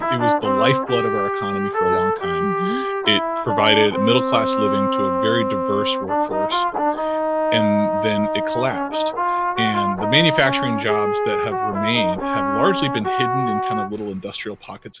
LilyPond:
\new Staff \with { instrumentName = "trombone" } { \time 4/4 \tempo 4 = 138 e'8 d'8 c'4 g'2 | a'4 g'2 e'4 | d'4 c'2.~ | c'2 d'8 dis'8 f'8 d'8 |
dis'1 | cis'8 dis'8 f'4 fis'8 f'8 dis'4 | cis'4 gis'4. fis'8 e'8 dis'8 | cis'2 fis'2 | }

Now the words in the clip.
It was the lifeblood of our economy for a yep. long time. Mm-hmm. It provided middle class living to a very diverse workforce, and then it collapsed. And the manufacturing jobs that have remained have largely been hidden in kind of little industrial pockets